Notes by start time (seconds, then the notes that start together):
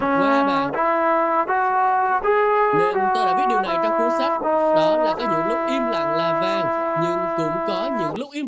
0.00 C#4
0.74 E4
1.47 F#4
2.23 G#4
2.94 F#4
3.66 E4
4.43 D#4
5.17 E4